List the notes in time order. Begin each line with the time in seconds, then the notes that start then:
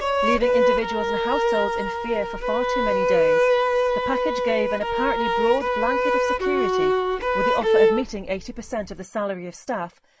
0.00 C#5
0.40 B4
0.80 A#4
2.40 B4
4.80 A#4
5.60 B4
6.39 F#4
7.21 B4
7.63 A4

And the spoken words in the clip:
leaving individuals and households in fear for far too many days, the package gave an apparently broad blanket of security with the offer of meeting 80% of the salary of staff